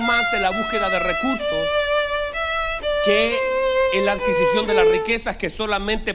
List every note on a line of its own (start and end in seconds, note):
0.00 0.47 F5
0.50 1.39 E5
1.39 2.32 D5
2.33 2.79 E5
2.82 3.29 D5
3.29 4.18 C5
4.18 4.64 B4
4.67 5.13 A4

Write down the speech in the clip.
más en la búsqueda de recursos que en la adquisición de las riquezas que solamente